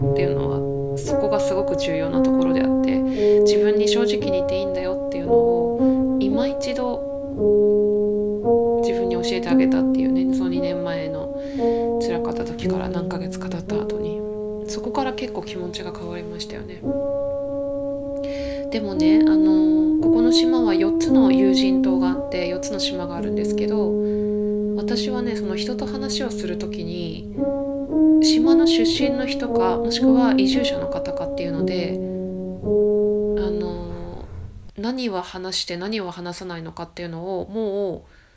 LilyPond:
\new Staff \with { instrumentName = "tuba" } { \time 4/4 \tempo 4 = 57 cis4 cis'4 c'4 gis4 | cis'4 ais8 c'8 cis'4 gis4 | ais4 c'4 cis'4 ais4 | fis4 gis2. |
cis'2 dis'4 e'4 | c'4 cis'4 gis2~ | gis2 cis'8 dis'8 e'8 cis'8 | ais8 c'8 cis'4 fis4 gis4 | }